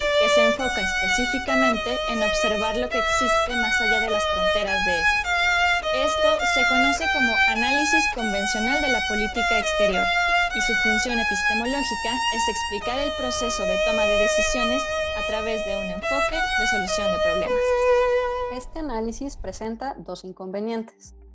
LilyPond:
\new Staff \with { instrumentName = "violin" } { \time 4/4 \tempo 4 = 103 d''4 fis''4. e''8 dis''4~ | dis''4 e''4 fis''4 dis''4 | gis''4 f''4 dis''4 f''4 | g''4 gis''4 fis''2 |
f''8 dis''8 f''4 fis''4 gis''4 | ais''2 dis''2~ | dis''2.~ dis''8 e''8 | fis''4 dis''4 b'2 | }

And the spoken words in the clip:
que se enfoca específicamente en observar lo que existe más allá de las fronteras de este. Esto se conoce como análisis convencional de la política exterior y su función epistemológica es explicar el proceso de toma de decisiones a través de un enfoque de solución de problemas. Este análisis presenta dos inconvenientes.